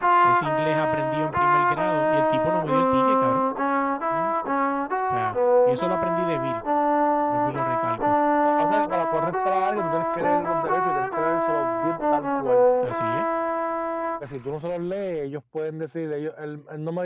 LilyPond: \new Staff \with { instrumentName = "trombone" } { \time 4/4 \tempo 4 = 135 f'4 dis'2 f'4 | dis'2 c'2 | cis'4 e'4 cis'4 fis'4 | b4 e'2 d'4~ |
d'4 e'4 d'2 | e'4 fis'4 e'4 d'8 e'8 | fis'4 e'2 d'8 cis'8 | b4 e'2. | }